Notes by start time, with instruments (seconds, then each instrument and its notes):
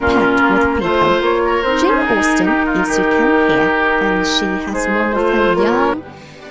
0.00 bassoon A#2, clarinet C#4, oboe F4, flute A#4
0.41 bassoon A#3
0.80 bassoon A3, clarinet F4, oboe C5, flute C5
1.21 bassoon A#3, flute C#5
1.44 oboe A#4
1.62 bassoon C4, clarinet D#4, flute C5
1.85 bassoon C#4, oboe G#4
2.04 bassoon D#4, flute A#4
2.45 oboe G4
2.66 oboe F4
2.87 bassoon D#3, oboe G4
4.70 bassoon G#3, oboe G#4, flute C5
5.12 bassoon A3, clarinet F4, oboe C5
5.54 bassoon A#3, oboe A#4, flute C#5